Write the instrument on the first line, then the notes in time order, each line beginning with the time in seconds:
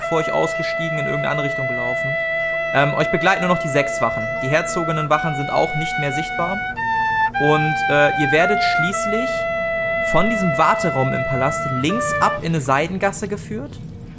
trumpet
0.00 E5
5.11 F#5
6.75 A5
7.33 G5
8.39 F5
8.91 E5
11.88 D5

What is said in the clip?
vor euch ausgestiegen, in irgendeine andere Richtung gelaufen. Ähm, euch begleiten nur noch die sechs Wachen. Die Herzoginnenwachen sind auch nicht mehr sichtbar. Und äh, ihr werdet schließlich von diesem Warteraum im Palast links ab in eine Seitengasse geführt.